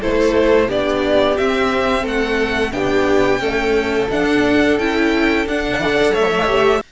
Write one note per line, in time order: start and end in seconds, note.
0.00 0.68 A3
0.00 0.69 E4
0.00 0.67 A4
0.00 0.70 C5
0.67 1.37 B3
0.67 1.37 D4
0.67 2.02 G4
0.67 1.37 D5
1.37 2.72 C4
1.37 2.05 C4
1.37 2.05 E5
2.02 2.72 A3
2.02 2.70 A4
2.02 2.72 F#5
2.72 3.39 B3
2.72 3.40 D4
2.72 3.41 G4
2.72 4.08 G5
3.39 4.09 A3
3.39 4.07 C#4
3.39 5.79 A4
4.11 4.78 D4
4.11 4.79 D4
4.11 4.78 F#5
4.78 5.45 C#4
4.78 5.47 E4
4.78 5.46 G5
5.45 6.14 D4
5.45 5.82 D4
5.45 6.14 F#5
5.80 6.45 A4
5.80 6.12 D5
6.12 6.81 A3
6.12 6.80 C#5
6.12 6.81 E5
6.45 6.80 G4